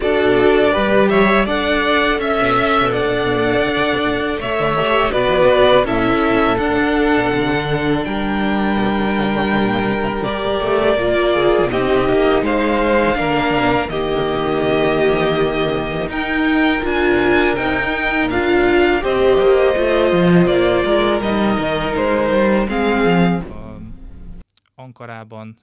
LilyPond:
<<
  \new Staff \with { instrumentName = "violin" } { \time 4/4 \tempo 4 = 82 d''4. e''8 fis''4 e''4 | fis''2 e''4 d''4 | e''4 fis''2 g''4~ | g''2 d''2 |
dis''4 f''2 dis''4~ | dis''2 g''4 gis''4 | g''4 f''4 dis''2 | d''4 dis''4 c''4 f''4 | }
  \new Staff \with { instrumentName = "violin" } { \time 4/4 a'4 b'8 cis''8 d''4 e''4 | d''2 cis''4 b'4 | a'2. ais'4~ | ais'2.~ ais'8 gis'8 |
g'4 c''4 ais'4 g'4~ | g'2 ais'2~ | ais'2 c''2~ | c''8 ais'2~ ais'8 gis'4 | }
  \new Staff \with { instrumentName = "viola" } { \time 4/4 fis'4 g'4 a'2~ | a'2~ a'8 g'8 fis'4 | e'4 d'2.~ | d'2 g'4 f'4 |
dis'2 d'4 ais4~ | ais2 dis'4 f'4 | dis'4 f'4 g'4 f'4~ | f'4 dis'2 c'4 | }
  \new Staff \with { instrumentName = "cello" } { \time 4/4 d'4 g4 d'4 cis'4 | d'2 a4 b4 | cis'4 d'4 d4 g4~ | g2~ g8 a8 ais4 |
c'8 ais8 gis4 ais4 dis4~ | dis2 dis'4 d'4 | dis'4 d'4 c'8 ais8 a8 f8 | ais8 gis8 g8 dis8 gis8 g8 gis8 f8 | }
>>